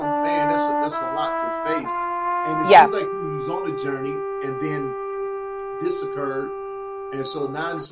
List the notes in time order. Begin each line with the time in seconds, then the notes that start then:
0.00 D4
0.91 E4
1.84 F4
2.77 G4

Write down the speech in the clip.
on man. That's a, that's a lot to face. And it Yeah. seems like you was on the journey, and then this occurred, and so now it's